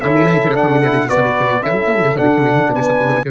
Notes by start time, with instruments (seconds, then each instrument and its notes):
0.00 tuba C#4, trombone E4, horn A4, trumpet E5
0.53 tuba D4, trombone D4, trumpet F#5
0.83 trombone E4
1.08 tuba B3, trombone F#4, horn B4, trumpet D5
1.61 tuba C#4, trombone E4, horn A4, trumpet E5
2.15 trombone D4, tuba D4, trumpet F#5
2.71 tuba B3, horn B4, trumpet G#5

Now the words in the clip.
a mí las historias familiares ya sabéis que me encantan, ya sabéis que me interesa todo lo que